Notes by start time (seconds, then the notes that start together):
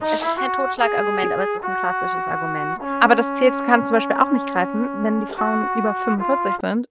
0.00 D#4
0.21 E4
0.37 F#4
0.79 G#4
1.62 F#4
2.80 C#4
5.37 F#4
6.19 F4